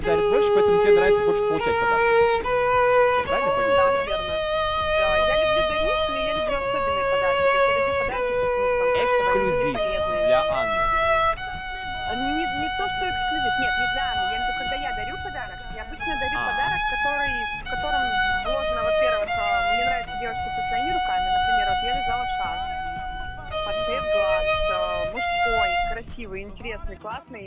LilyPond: \new Staff \with { instrumentName = "violin" } { \time 4/4 \tempo 4 = 74 gis'2 ais'4 b'4 | cis''4 dis''2. | cis''2 b'2 | dis''4 e''4 fis''2~ |
fis''2.~ fis''8. gis''16~ | gis''4.~ gis''16 fis''4 dis''4 f''16~ | f''8. fis''2.~ fis''16~ | fis''4 dis''2 f''4 | }